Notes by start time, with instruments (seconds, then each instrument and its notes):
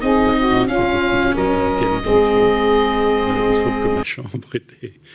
0.00 tuba C4, viola D#4, saxophone G#4, oboe D#5
0.37 saxophone F#4
0.67 viola C#4, tuba C#4, saxophone F4, oboe F5
1.33 tuba F#3, saxophone A#4, oboe D#5
2.04 tuba G#3, viola C4, saxophone G#4